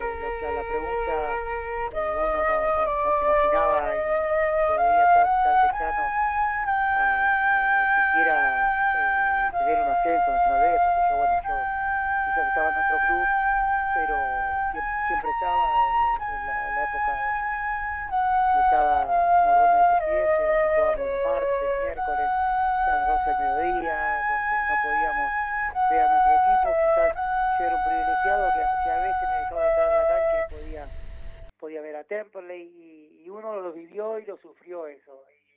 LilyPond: \new Staff \with { instrumentName = "flute" } { \time 4/4 \tempo 4 = 63 ais'2 dis''4 d''4 | dis''4 f''8 fis''8 gis''4 g''4~ | g''2 f''2 | g''2.~ g''8 gis''8 |
ais''4 gis''2 fis''4 | f''4 dis''4 cis''4 fis''4~ | fis''4 gis''2 fis''4 | e''8 fis''2~ fis''8 e''4 | }